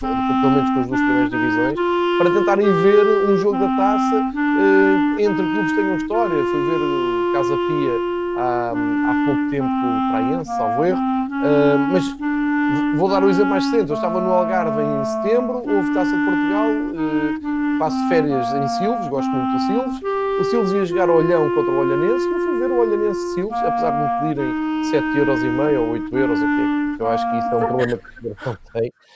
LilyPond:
\new Staff \with { instrumentName = "clarinet" } { \time 4/4 \tempo 4 = 69 c'4 d'8 dis'8 f'4 g'4 | c'4 d'4 dis'4 f'4~ | f'2 d'4 c'4 | ais8 c'8 cis'4 d'4 cis'4 |
a2 d'4. dis'8 | d'8 c'8 ais4 c'4 g'4 | f'2. ais4 | dis'2 d'4 ais4 | }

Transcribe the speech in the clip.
pelo menos com as duas primeiras divisões, para tentarem ver um jogo da taça eh, entre clubes que tenham história. Fui ver o Casa Pia há, há pouco tempo com o Praense, salvo erro, eh, mas vou dar um exemplo mais recente. Eu estava no Algarve em setembro, houve Taça de Portugal, eh, passo férias em Silves, gosto muito do Silves, o Silves ia jogar Olhão contra o Olhanense e eu fui ver o Olhanense Silves, apesar de me pedirem 7,5€ ou 8 euros, que, que eu acho que isso é um problema que a Federação tem.